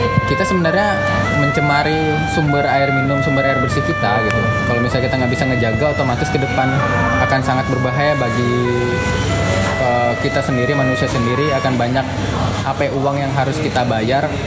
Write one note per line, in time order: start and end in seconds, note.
0.00 0.62 C5
0.63 1.24 D5
1.24 1.54 E5
1.54 1.83 F5
1.83 2.45 G5
2.46 3.07 F5
3.07 3.69 E5
3.69 4.90 D5
4.90 6.14 E5
6.17 6.78 F#5
6.78 7.40 D5
7.44 8.63 C#5
8.63 9.25 B4
9.28 10.49 E5
10.49 11.11 D#5
11.13 11.75 C#5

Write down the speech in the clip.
kita sebenarnya mencemari sumber air minum, sumber air bersih kita gitu. Kalau misalnya kita nggak bisa ngejaga, otomatis ke depan akan sangat berbahaya bagi uh, kita sendiri, manusia sendiri akan banyak apa ya, uang yang harus kita bayar